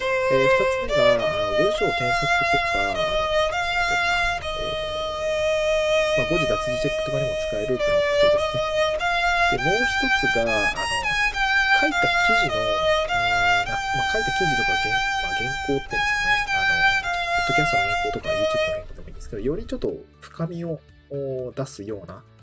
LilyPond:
\new Staff \with { instrumentName = "violin" } { \time 4/4 \tempo 4 = 102 c''4. d''8 dis''4 f''4~ | f''4 dis''4 f''4. dis''8~ | dis''1~ | dis''4~ dis''16 d''4 dis''4 f''8.~ |
f''16 g''4. gis''8 ais''8 gis''8 g''8.~ | g''16 f''4 dis''4 f''4 g''8.~ | g''2. gis''4 | g''4 f''2 dis''4 | }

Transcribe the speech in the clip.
えー二つ目が、あの、文章を添削とか、あの、なんていうかな、えーまあ、誤字脱字チェックとかにも使えるプロンプトですね。で、もう一つが、あの、書いた記事の、うんまあ、書いた記事とか原,、まあ、原稿っていうんですかね。あの、ポッドキャストの原稿とか YouTube の原稿でもいいんですけど、よりちょっと深みを出すような